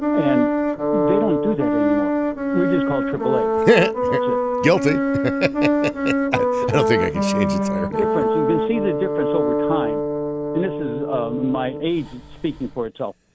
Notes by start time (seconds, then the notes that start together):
0.00 D4
0.77 D3
1.57 D4
2.35 C#4
3.18 A3
3.93 B3
4.72 C#4
5.53 D4
5.93 C#4
6.31 B3
6.69 A3
7.13 G3
7.91 A3
8.69 D3